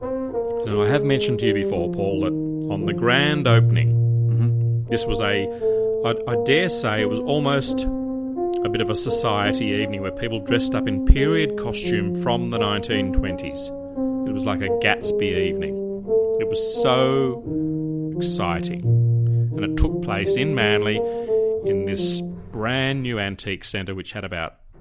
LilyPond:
\new Staff \with { instrumentName = "tuba" } { \time 4/4 \tempo 4 = 86 c'8 ais8 gis4 g8 f8 dis4 | f4 ais,2 ais4 | a4 ais4 b4 c'4 | f'4 ais8 c'8 cis'4 c'4 |
gis4 f4 ais8 c'8 cis'4 | c'4 ais8 gis8 g4 a4 | ais4 dis4 f4 ais,4 | dis8 f8 g8 gis8 ais8 a8 g8 f8 | }